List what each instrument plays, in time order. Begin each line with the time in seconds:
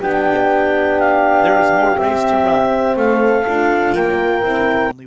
0.00 double bass B3, horn D4, flute G4, clarinet G5
0.99 clarinet F5
1.97 horn C4, double bass C4, clarinet E5
2.96 double bass A3, flute A4, clarinet F5
3.45 double bass D4, horn F4
3.94 double bass A#3, flute A#4, clarinet G5
4.42 double bass C4, horn E4